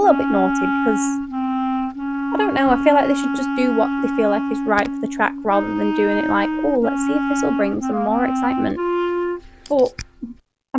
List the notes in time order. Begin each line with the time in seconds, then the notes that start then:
0.00 C#4
1.28 C4
1.95 C#4
5.48 D#4
6.79 C#4
7.77 C4
7.92 A#3
8.08 C4
8.74 F4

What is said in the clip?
little bit naughty because I don't know. I feel like they should just do what they feel like is right for the track rather than doing it like, oh, let's see if this will bring some more excitement. But I